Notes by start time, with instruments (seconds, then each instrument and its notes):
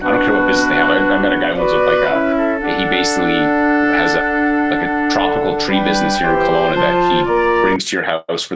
0.00 bassoon B2, clarinet D4, oboe F#4, flute B4
1.54 bassoon B3, clarinet F#4, oboe B4, flute D5
2.07 bassoon C#4, clarinet E4, flute E5
2.37 oboe A4
2.58 clarinet D4, bassoon D4, flute F#5
5.17 bassoon D3
5.67 bassoon G3, oboe B4, flute G5
6.22 bassoon E3, clarinet G4, oboe C5
6.70 bassoon F3, clarinet F4, flute A5
7.25 bassoon A#3, oboe D5, flute A#5